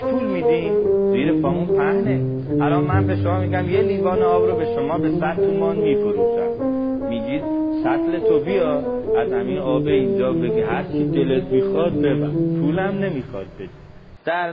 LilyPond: \new Staff \with { instrumentName = "tuba" } { \time 4/4 \tempo 4 = 146 c'4 ais8 gis8 g4 dis8 f8 | g4 c4 d4 g,4~ | g,4 g4 a4 ais4 | dis8 f8 g4 gis4 ais4 |
c'4 cis'4 dis'4 e'4 | a8 b8 c'8 b8 a8 g8 fis8 d8 | g4 e8 a8 fis8 d8 e8 fis8 | g4 d4 e4 fis4 | }